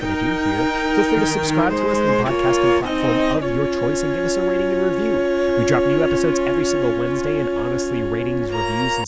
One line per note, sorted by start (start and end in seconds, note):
0.00 2.26 D#4
0.00 1.13 D#4
0.00 1.69 A#4
0.00 1.69 G5
1.15 1.69 D#3
1.69 2.26 G#3
1.69 2.25 C5
1.69 8.48 G#5
2.27 2.83 A#3
2.27 2.84 F4
2.27 2.83 C#5
2.83 3.39 C4
2.83 3.41 D#4
2.83 3.41 D#5
3.40 8.49 C#4
3.40 9.04 F4
3.40 9.04 C#5
8.49 9.04 A#3
8.49 9.04 A#5